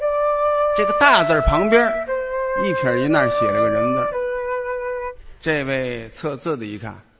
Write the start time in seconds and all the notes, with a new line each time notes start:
0.00 D5
1.02 E5
2.07 C5
3.08 D5
4.11 B4